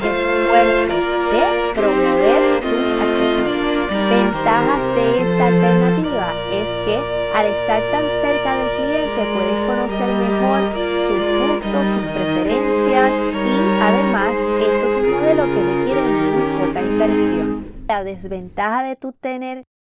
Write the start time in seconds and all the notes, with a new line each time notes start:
0.00 A3 F4 C5 F5
0.88 A#3 A#4 D5
1.75 C4 D#4 G4 C5
2.19 A#3 D4
2.60 A3 C4 F4 D#5
3.45 A#3 D4 D5
3.89 G3 D#4 A#4
4.10 F4
4.32 D#3 G4 C5
4.75 C3
5.17 F3 F4 A4
6.02 A#2 A#4 D5
9.03 G#3
9.87 G3 G4 D#5
10.71 A#3 F4 D5
11.17 G#3
11.61 G3 D#4 D#5
12.02 D#3
12.47 G#3 G#4 C5
13.32 G3 A#4 C#5
14.16 G#3 G#4 C5
15.03 C#3 F4 A#4
15.87 D#3 D#4 G4
16.32 C#4
16.73 G#2 C4 D#4 G#4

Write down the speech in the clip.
esfuerzo de promover tus accesorios. Ventajas de esta alternativa es que al estar tan cerca del cliente puedes conocer mejor sus gustos, sus preferencias y además esto es un modelo que requiere muy poca inversión. La desventaja de tu tener